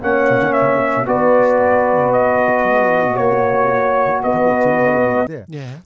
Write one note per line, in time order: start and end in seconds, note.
0.00 1.06 A#3
0.00 1.05 C#4
0.00 1.06 C#5
0.00 0.53 F#5
0.53 1.05 E5
1.05 3.17 B3
1.05 5.27 F#4
1.05 3.13 B4
1.05 2.12 D5
2.12 3.16 D#5
3.13 4.22 A#3
3.13 4.19 C#5
3.13 4.21 C#5
4.23 5.27 B3
4.23 5.27 B4
4.23 5.27 D#5